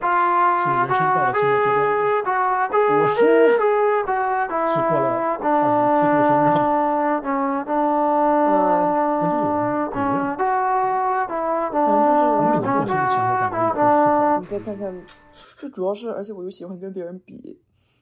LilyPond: \new Staff \with { instrumentName = "trombone" } { \time 4/4 \tempo 4 = 133 f'2 fis'4 gis'4~ | gis'4 fis'4 gis'4 ais'4 | gis'4 fis'4 e'2 | d'1 |
cis'4 d'2.~ | d'2 cis'4 fis'4~ | fis'4 e'4 d'2 | cis'8 fis'4. e'8 d'4. | }